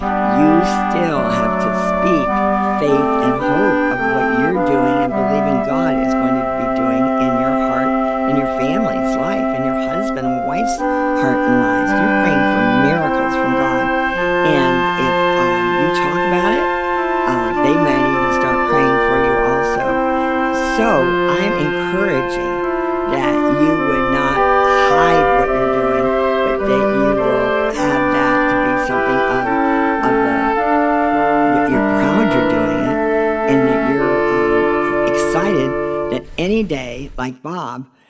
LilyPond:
<<
  \new Staff \with { instrumentName = "flute" } { \time 4/4 \tempo 4 = 53 g'4 d''2 g''4 | f''8 e''2.~ e''8~ | e''4 f''8 g''2~ g''8~ | g''8 a''2.~ a''8~ |
a''8 g''2 a''4.~ | a''4. g''8 f''8 e''4 d''8~ | d''8 g''2~ g''8 f''4 | e''2 d''2 | }
  \new Staff \with { instrumentName = "oboe" } { \time 4/4 d'2 g'2~ | g'1~ | g'2~ g'8 b'4 c''8~ | c''2.~ c''8 d''8~ |
d''4. c''2~ c''8~ | c''8 d''2~ d''8 c''8 b'8 | c''8 d''4 b'8 a'2 | ais'4 a'2. | }
  \new Staff \with { instrumentName = "clarinet" } { \time 4/4 b4 a4 b8 c'8 d'8 c'8 | d'8 b8 c'2.~ | c'4. d'2 e'8~ | e'8 f'2.~ f'8~ |
f'4. e'4 f'4.~ | f'4. g'2~ g'8~ | g'8 d'4 g'8 e'8 cis'8 d'4~ | d'4. cis'8 f'2 | }
  \new Staff \with { instrumentName = "bassoon" } { \time 4/4 g4 fis4 g8 a8 b8 a8 | b8 g8 c'2.~ | c'4. b4 g4 c'8~ | c'8 f2 f'8 e'8 d'8 |
c'8 ais4 c'4 f4 f'8 | e'8 d'8 c'8 b4 c'4 g8 | a8 b4 e'8 cis'8 a8 d'8 d8 | g8 e8 a4 d2 | }
>>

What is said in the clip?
you still have to speak faith and hope of what you're doing and believing God is going to be doing in your heart and your family's life and your husband and wife's heart and lives. You're praying for miracles from God. And if um, you talk about it, uh, they might even start praying for you also. So I'm encouraging that you would not hide what you're doing, but that you will have that to be something of, of a, you're proud you're doing it and that you're um, excited that any day, like Bob,